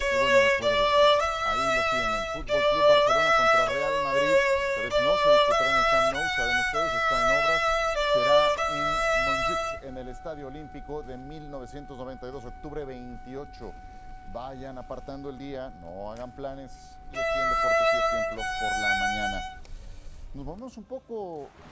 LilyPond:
\new Staff \with { instrumentName = "violin" } { \time 4/4 \tempo 4 = 98 cis''4 d''4 e''2 | d''4 e''4 cis''2 | d''4 e''4 fis''4 e''4~ | e''4 d''4 e''2 |
fis''1~ | fis''1~ | fis''1 | e''2 fis''2 | }